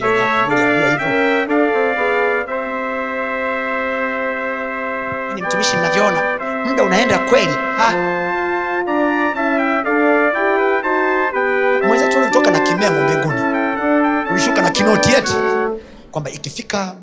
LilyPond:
<<
  \new Staff \with { instrumentName = "trumpet" } { \time 4/4 \tempo 4 = 122 e''4 f''4 g''4 f''4~ | f''4 e''2.~ | e''2. g''4~ | g''4 e''2. |
a''2 ais''4 a''8 g''8 | f''4 g''4 a''4 g''4 | a''2 g''4 a''8 g''8 | fis''8 g''8 a''4 g''4 fis''4 | }
  \new Staff \with { instrumentName = "trumpet" } { \time 4/4 cis''4 d''4 e''4 d''4~ | d''4 c''2.~ | c''2. d''4~ | d''4 c''2.~ |
c''2 d''4 e''4 | d''4. b'8 c''4 b'4 | e''4 d''8 c''8 b'4 a'4~ | a'2 d''4 cis''4 | }
  \new Staff \with { instrumentName = "horn" } { \time 4/4 a'2 ais'4 a'4 | gis'4 g'2.~ | g'1~ | g'1 |
f'2. e'4 | a'4 g'4 fis'4 g'4~ | g'4 fis'4 g'4 e'4 | d'4 e'4 d'4 fis'4 | }
  \new Staff \with { instrumentName = "bassoon" } { \time 4/4 a4 d'4 cis'4 d'8 c'8 | b4 c'2.~ | c'2. b4~ | b4 c'2. |
f4 f'4 d'4 cis'4 | d'4 e'4 dis'4 b4 | c'4 d'4 e'4 cis'4 | d'4 cis'4 b4 a4 | }
>>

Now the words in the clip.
jirani yako ambia uliambiwa hivyo yani mtumishi ninavyoona muda unaenda kweli. Ha? mwenzetu ulitoka na kimemo mbinguni. Ulishuka na kinoti eti kwamba ikifika